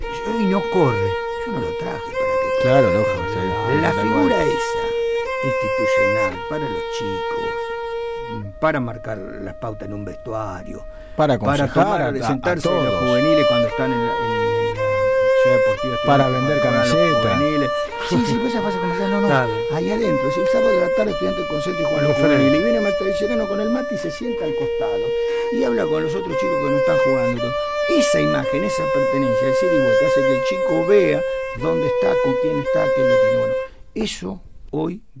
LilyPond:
\new Staff \with { instrumentName = "violin" } { \time 4/4 \tempo 4 = 57 ais'2 c''4 ais'4~ | ais'4 c''4 ais'2 | dis''1 | d''4 ais'4 c''4 d''4~ |
d''4 ais'2 c''4 | d''2. ais'4~ | ais'4 c''4 d''4 c''4~ | c''2 b'4 c''4 | }